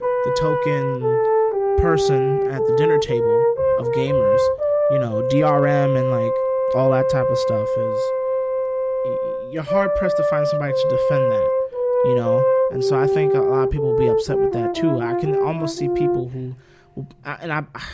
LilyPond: \new Staff \with { instrumentName = "horn" } { \time 4/4 \tempo 4 = 118 b'2 a'4 g'4~ | g'4 a'4 ais'4 c''8 ais'8 | c''4 d''4 c''2~ | c''1~ |
c''2. d''4~ | d''4 c''2 b'4 | c''4 g'2 a'4 | g'8 f'8 e'8 f'8 g'8 e'8 f'4 | }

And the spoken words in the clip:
the token person at the dinner table of gamers. You know drm and like all that type of stuff is you're hard pressed to find somebody to defend that you know? And so i think a lot of people will be upset with that too. I can almost see people who and i